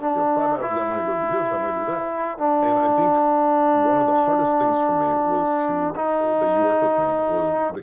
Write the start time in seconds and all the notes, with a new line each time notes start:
0.00 D4
0.61 E4
2.38 D4
5.95 D#4